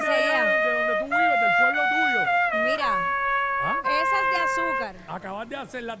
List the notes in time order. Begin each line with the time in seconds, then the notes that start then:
0.00 D#5
1.10 F5
1.73 F#5
2.25 F5
2.50 D#5
2.79 C#5
3.83 C5